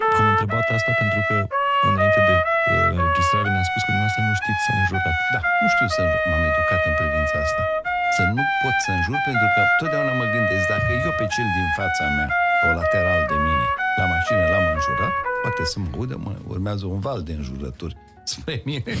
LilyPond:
\new Staff \with { instrumentName = "trumpet" } { \time 4/4 \tempo 4 = 122 a'4 e''2 cis''4 | dis''4 e''4 cis''4 fis''4~ | fis''4 gis''4 fis''4 f''4 | dis''1 |
f''4 g''4 gis''8 g''8 f''4 | dis''2. gis''4 | fis''4 f''4 dis''4 cis''4 | fis''4 dis''4 cis''4 b'4 | }